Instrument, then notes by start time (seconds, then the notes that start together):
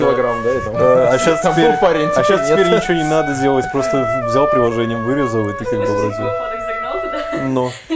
flute
0.00 C#5
0.72 D5
0.95 E5
1.42 F#5
1.90 D5
2.35 E5
2.81 F#5
3.76 E5
4.21 D5
4.69 C#5
5.64 B4
6.09 E5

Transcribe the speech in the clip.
килограмм, да, и там... Э, А сейчас Там теперь, был парень, а сейчас теперь теперь ничего не надо делать, просто взял приложением, вырезал, и ты как бы 80 вроде... его фоток загнал туда. Ну,